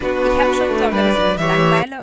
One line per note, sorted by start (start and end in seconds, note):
0.00 0.68 B3
0.00 1.36 D4
0.00 0.91 F#4
0.00 0.92 B4
0.68 0.91 A3
0.91 1.14 G3
0.91 1.37 B4
0.91 1.37 D5
1.18 1.37 F#3
1.37 1.83 E3
1.37 1.83 G4
1.37 1.83 C#5
1.37 1.83 E5